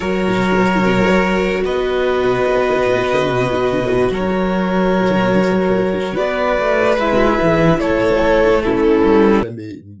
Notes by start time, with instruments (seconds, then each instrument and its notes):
0.00 cello F#3, viola F#4, violin A#4 C#5
1.64 cello B3, violin B4 D#5
3.29 cello B2
4.10 cello F#3, violin A#4 C#5
6.14 cello B3, violin B4 D5
6.59 cello A3
6.98 cello G#3, viola E4, violin E5
7.42 cello E3
7.79 cello A3, violin A4 C#5
8.61 viola C#4, violin E4 A4
9.03 cello G3